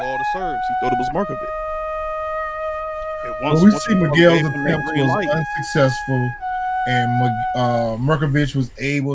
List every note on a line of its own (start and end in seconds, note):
0.00 0.38 G#5
0.38 1.13 F#5
1.13 4.13 D#5
4.14 6.38 G#5
6.38 7.88 F#5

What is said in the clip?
all the Serbs. He thought it was. And once, Well, we once see Miguel's gave him that attempt was light- unsuccessful, and uh, Mirković was able